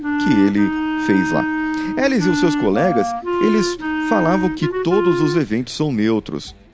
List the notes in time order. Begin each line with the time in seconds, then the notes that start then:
0.00 D4
0.54 D#4
2.16 D4
2.71 A#3
3.22 F4
3.78 D#4
4.59 F4
4.70 F#4
4.87 F4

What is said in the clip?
que ele fez lá. Ellis e os seus colegas, eles falavam que todos os eventos são neutros.